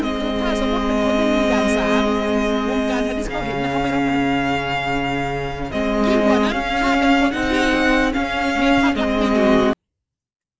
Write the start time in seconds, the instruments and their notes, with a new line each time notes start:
0.00 cello G#3, viola C4, violin G#4 D#5
3.27 cello C#3, viola C#4, violin F5
5.71 cello G#3, viola C4, violin D#5
6.51 cello C#4, viola C#4, violin F5
7.31 cello C4, viola D#4, violin F#5
8.12 viola C#4, cello C#4, violin F5
8.94 cello G#3, viola C4, violin D#5
9.34 violin F#4